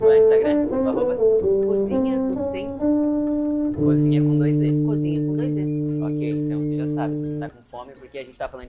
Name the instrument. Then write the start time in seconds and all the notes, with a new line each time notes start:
tuba
0.00 A3
0.43 D4
0.71 C4
0.95 B3
1.17 A3
1.42 G3
1.90 C4
2.35 C#4
2.79 D4
3.77 D3